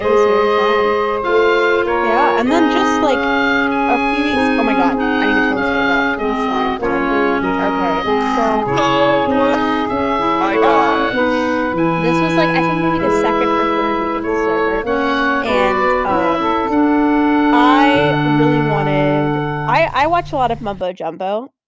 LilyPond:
<<
  \new Staff \with { instrumentName = "oboe" } { \time 4/4 \tempo 4 = 97 dis''2 f''4 cis''4 | dis''4 f''4 gis''2 | fis''4 f''4 dis''4 cis''4 | dis''2 cis''4 dis''4 |
e''4 fis''2 gis''4~ | gis''4 e''2 cis''4 | fis''4 d''4 e''4 fis''4~ | fis''1 | }
  \new Staff \with { instrumentName = "saxophone" } { \time 4/4 c''2. ais'4 | gis'1~ | gis'2~ gis'8 fis'8 f'4 | ais'4 gis'2.~ |
gis'4 cis''4 b'2~ | b'2. a'4 | cis''4 b'4. a'4.~ | a'1 | }
  \new Staff \with { instrumentName = "clarinet" } { \time 4/4 gis'2 f'2 | dis'4 cis'2 dis'8 cis'8 | dis'4 cis'4 c'4 cis'4~ | cis'4 c'4 e'4 dis'4 |
cis'8 e'4. dis'4 e'4~ | e'1 | cis'4 fis'4 e'4 d'4~ | d'1 | }
  \new Staff \with { instrumentName = "tuba" } { \time 4/4 gis2 a4 ais4 | c'4 cis'2 c'4~ | c'4 cis'4 gis4 ais8 gis8 | fis4 gis4 cis4 c'4 |
cis'4 a4 b4 e4~ | e4 gis2 a4 | ais4 b4 cis'4 d'4~ | d'4 d2. | }
>>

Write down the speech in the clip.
It was very fun. Yeah, and then just like a few weeks. Oh my god, I need to tell a story about the slime farm. Okay, so Oh my gosh. this was like I think maybe the second or third week of the server, and um, I really wanted. I I watch a lot of Mumbo Jumbo.